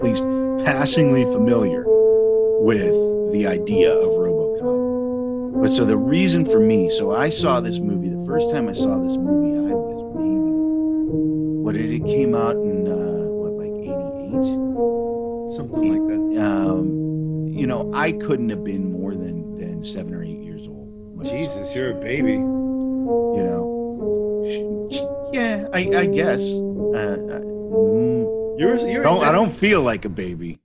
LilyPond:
\new Staff \with { instrumentName = "tuba" } { \time 4/4 \tempo 4 = 65 c'4 b4 a4 gis4 | a4 b4 c'4 a4 | f4 ais8 c'8 d'8 ais8 dis'4 | dis4 gis2 cis'8 c'8 |
ais4 dis'4 dis4 gis4~ | gis2. cis'4 | c'4 ais4 gis4 cis'4 | g4 gis4 a4 ais4 | }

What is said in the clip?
least passingly familiar with the idea of RoboCop. But so the reason for me, so I saw this movie. The first time I saw this movie, I was maybe, what did it came out in uh, what like '88? Something like that. um, you know, I couldn't have been more than than seven or eight years old when Jesus, you're a baby. You know, yeah, I, I guess. Uh, uh, mm, You're you're don't I don't feel like a baby.